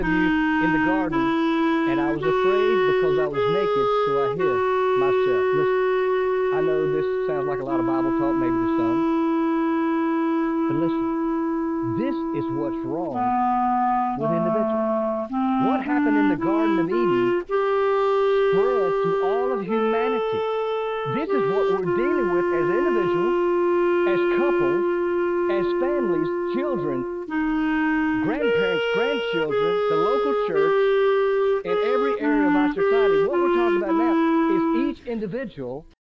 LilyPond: \new Staff \with { instrumentName = "clarinet" } { \time 4/4 \tempo 4 = 55 dis'4 e'4 fis'4 gis'4 | fis'2. e'4~ | e'1 | b4 a4 c'8 d'8 e'8 f'8 |
g'2 a'4. g'8 | f'1~ | f'4 dis'4 ais'4 gis'4 | g'4 gis'8 d'8 g'8 f'8 e'4 | }